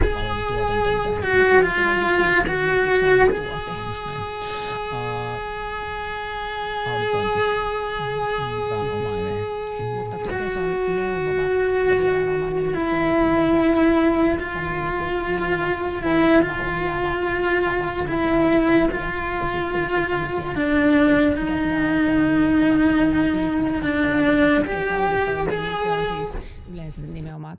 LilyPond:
\new Staff \with { instrumentName = "cello" } { \time 4/4 \tempo 4 = 73 gis'4. fis'8 f'4 fis'4 | gis'1~ | gis'1~ | gis'8 fis'2. e'8~ |
e'4. f'2 e'8 | f'2 e'4 f'4~ | f'4 d'4 dis'2~ | dis'4 d'4 g'4 gis'4 | }